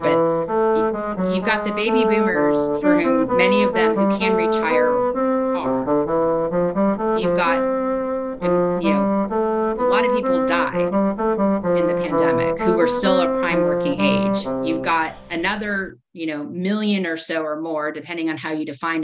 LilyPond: \new Staff \with { instrumentName = "bassoon" } { \time 4/4 \tempo 4 = 129 e4 a4 gis8 fis8 gis4 | a4 d4 d'8 c'8 b4 | a8 g8 a4 b4 c'4 | c8 d8 e4 f8 g8 a8 f8 |
c'2 f4 g4 | a4 b4 c'4 f8 g8 | a8 g8 f4 e4 a8 b8 | c'4 f4 g4 c4 | }